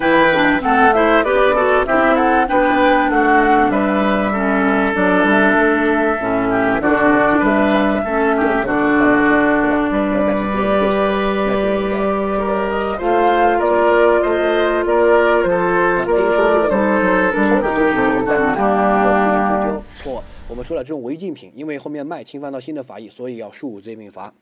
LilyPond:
<<
  \new Staff \with { instrumentName = "flute" } { \time 4/4 \tempo 4 = 97 g''4 fis''8 e''8 d''4 e''8 fis''8 | g''4 fis''4 e''2 | d''8 e''2~ e''8 d''4 | e''2 d''2~ |
d''1~ | d''8 dis''8 f''4 d''4 dis''4 | d''4 c''4 d''4 c''4 | ais'4 a'4 g'2 | }
  \new Staff \with { instrumentName = "oboe" } { \time 4/4 b'4 a'8 c''8 b'8 a'8 g'8 a'8 | b'4 fis'4 b'4 a'4~ | a'2~ a'8 g'8 fis'4 | b'4 a'8 g'8 fis'2 |
b'1 | ais'4 c''4 ais'4 c''4 | ais'4 a'4 ais'4 a'4~ | a'8 g'4 fis'8 d'2 | }
  \new Staff \with { instrumentName = "clarinet" } { \time 4/4 e'8 d'8 c'8 e'8 g'8 fis'8 e'4 | d'2. cis'4 | d'2 cis'4 d'4~ | d'4 cis'4 d'2~ |
d'4 g'2.~ | g'4 f'2.~ | f'2. dis'4 | d'8 dis'4 d'16 c'16 ais2 | }
  \new Staff \with { instrumentName = "bassoon" } { \time 4/4 e4 a4 b4 c'4 | b4 a4 g2 | fis8 g8 a4 a,4 d4 | g4 a4 d2 |
g1~ | g4 a4 ais4 a4 | ais4 f4 ais8 a8 g8 fis8 | g8 dis8 c8 d8 g2 | }
>>